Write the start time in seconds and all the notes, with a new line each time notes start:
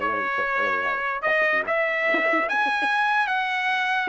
0.00 C#5
1.22 D#5
1.66 E5
2.48 G#5
3.27 F#5